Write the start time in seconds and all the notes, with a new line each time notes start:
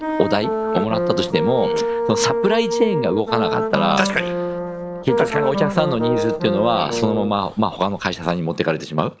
0.00 D#4
0.41 A3
0.89 F3
1.30 A#3
3.26 A3
3.71 G3
4.15 F3
5.06 A#3
5.29 A3
5.52 G3
5.74 F3
5.98 D#3
6.39 F3
6.87 A#2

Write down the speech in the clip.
お題をもらったとしてもそのサプライチェーンが動かなかったら確かに。結局そのお客さんのニーズっていうのはそのまままあ他の会社さんに持ってかれてしまう。